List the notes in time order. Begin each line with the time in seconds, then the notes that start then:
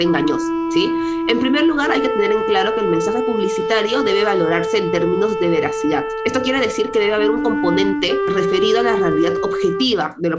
0.00 E4
1.81 A4
7.17 D4
8.06 G4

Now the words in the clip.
engañosa, ¿sí? En primer lugar, hay que tener en claro que el mensaje publicitario debe valorarse en términos de veracidad. Esto quiere decir que debe haber un componente referido a la realidad objetiva de lo